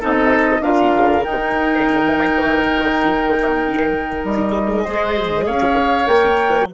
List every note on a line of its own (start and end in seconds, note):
0.00 0.60 C4
0.00 0.61 D#4
0.00 0.61 A4
0.00 0.62 D#5
0.60 1.20 D4
0.60 1.22 F4
0.60 4.83 A#4
0.60 1.23 F5
1.23 4.85 D#4
1.23 2.45 D#4
1.23 4.26 G5
2.45 4.24 D#3
4.24 4.84 G3
4.24 5.47 D#5
4.83 5.48 G#3
4.83 6.06 G#4
4.83 5.44 C5
5.46 6.07 C#4
5.46 6.66 C#5
5.46 6.07 F5
6.06 6.66 A#3
6.06 6.66 A#4
6.06 6.66 G5